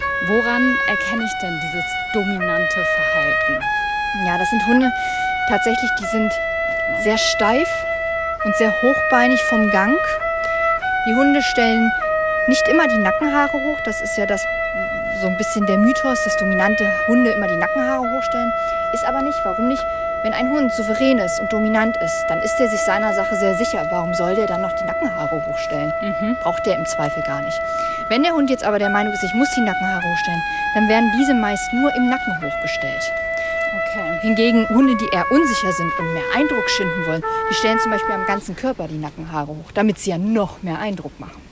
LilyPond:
\new Staff \with { instrumentName = "trumpet" } { \time 4/4 \tempo 4 = 50 cis''4 fis''4 dis''4 gis''4 | fis''4 e''2 dis''4~ | dis''8 e''8 fis''4 dis''4 e''4~ | e''4 dis''2 e''4~ |
e''1~ | e''1 | fis''4 gis''4 fis''4 e''4~ | e''4 cis''4 b'4 a'4 | }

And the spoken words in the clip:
Woran erkenne ich denn dieses dominante Verhalten? Ja, das sind Hunde tatsächlich, die sind sehr steif und sehr hochbeinig vom Gang. Die Hunde stellen nicht immer die Nackenhaare hoch. Das ist ja das so ein bisschen der Mythos, dass dominante Hunde immer die Nackenhaare hochstellen. Ist aber nicht. Warum nicht? Wenn ein Hund souverän ist und dominant ist, dann ist er sich seiner Sache sehr sicher. Warum soll der dann noch die Nackenhaare hochstellen? Mhm. Braucht der im Zweifel gar nicht. Wenn der Hund jetzt aber der Meinung ist, ich muss die Nackenhaare hochstellen, dann werden diese meist nur im Nacken hochgestellt. Okay. Hingegen Hunde, die eher unsicher sind und mehr Eindruck schinden wollen, die stellen zum Beispiel am ganzen Körper die Nackenhaare hoch, damit sie ja noch mehr Eindruck machen.